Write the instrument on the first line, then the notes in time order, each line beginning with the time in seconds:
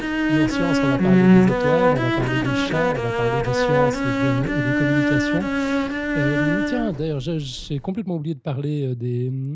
cello
0.00 D#4
0.49 C#4
0.99 F#3
1.48 B3
1.96 E4
2.27 D#4
2.45 C#4
2.72 B3
2.95 A#3
3.44 B3
3.93 C#4
4.46 D4
5.41 C#4
5.90 D4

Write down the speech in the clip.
Lyon Science, on va parler des étoiles, on va parler des chats, on va parler de science et de, communication. Euh, tiens, d'ailleurs, j'ai- complètement oublié de parler euh, des,